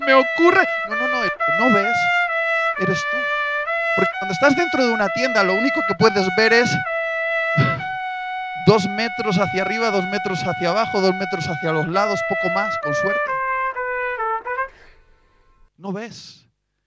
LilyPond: \new Staff \with { instrumentName = "trumpet" } { \time 4/4 \tempo 4 = 131 e''2 d''4 e''4 | f''4 e''4 d''2 | e''4 fis''2 e''4~ | e''4 fis''2 e''4~ |
e''4 fis''2.~ | fis''1~ | fis''2 e''2 | d''4 c''4 b'4 a'8 b'16 c''16 | }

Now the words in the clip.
me ocurre. No, no, no, el que no ves eres tú. Porque cuando estás dentro de una tienda, lo único que puedes ver es dos metros hacia arriba, dos metros hacia abajo, dos metros hacia los lados, poco más, con suerte no ves.